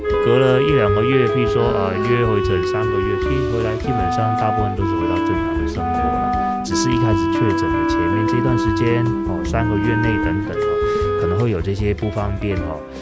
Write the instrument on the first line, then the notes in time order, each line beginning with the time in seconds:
clarinet
0.00 G#4
1.90 F#4
3.81 B3
4.77 E4
5.74 B3
6.67 E4
9.53 D#4
10.51 G#4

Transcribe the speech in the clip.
隔了一两个月，譬如说呃约回诊三个月，其实回来基本上大部分都是回到正常的生活了，只是一开始确诊的前面这段时间哦三个月内等等哦，可能会有这些不方便哦。